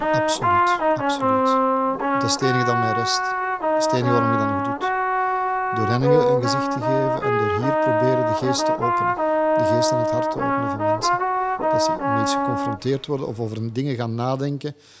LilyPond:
\new Staff \with { instrumentName = "trombone" } { \time 4/4 \tempo 4 = 150 dis'4 f'4 dis'8 cis'8 c'4~ | c'4 cis'4 fis'2~ | fis'4 dis'4 cis'2 | fis'2. b4 |
cis'4 dis'4 gis'4 dis'4~ | dis'4 cis'8 dis'8 f'4 dis'4~ | dis'2 cis'4 dis'8 f'8 | fis'4 dis'4 cis'2 | }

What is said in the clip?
Absoluut, absoluut. Dat is het enige dat mij rest. Dat is het enige waarom je dat nog doet. Door hen een gezicht te geven en door hier proberen de geest te openen. De geest en het hart te openen van mensen. Dat ze met iets geconfronteerd worden of over dingen gaan nadenken